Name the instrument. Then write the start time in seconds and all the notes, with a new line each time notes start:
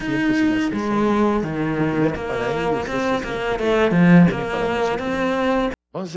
cello
0.00 D#4
0.72 G#3
1.43 D#3
2.15 A#3
2.86 C4
3.23 A#3
3.59 A3
3.91 F3
4.31 A#3
4.98 C4